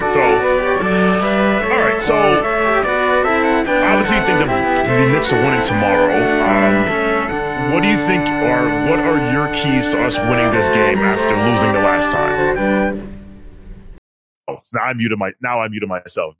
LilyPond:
<<
  \new Staff \with { instrumentName = "trumpet" } { \time 4/4 \tempo 4 = 148 d''2. e''4~ | e''4 fis''4 e''4 d''4 | e''8 fis''8 g''4 fis''4 e''4~ | e''4 fis''4 g''4 fis''4 |
e''2 fis''2~ | fis''1~ | fis''4 g''4 a''4 ais''4~ | ais''4 a''2 g''4 | }
  \new Staff \with { instrumentName = "flute" } { \time 4/4 a'4 b'8 cis''8 d''2 | cis''4 d''4 cis''4 b'4 | a'4 b'4 a'4 g'4 | c''8 b'8 a'4 b'4 fis'4 |
b'4 a'2.~ | a'1~ | a'4 d''4 c''4 ais'8 c''8 | d''2~ d''8 c''8 b'4 | }
  \new Staff \with { instrumentName = "cello" } { \time 4/4 fis'4. g'8 a'4 b'4 | a'2~ a'8 g'8 fis'4 | e'4 d'4 c'8 d'8 e'4 | a'8 g'8 fis'8 e'8 d'2~ |
d'4 cis'4 d'2~ | d'1~ | d'4. e'8 fis'4 g'4~ | g'2 fis'4 d'4 | }
  \new Staff \with { instrumentName = "cello" } { \time 4/4 d'8 cis'8 b4 fis4 g4 | a4 d4 a4 b4 | c'4 b8 g8 a8 b8 c'8 b8 | a4 d'8 c'8 b4 a4 |
g4 a4 d2~ | d1 | d'4 ais4 a4 g8 a8 | ais8 c'8 d'4 d4 g4 | }
>>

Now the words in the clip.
So, all right. So, obviously, you think the the Knicks are winning tomorrow. Um, what do you think, are what are your keys to us winning this game after losing the last time? Oh, now I'm muted my now I'm muted myself.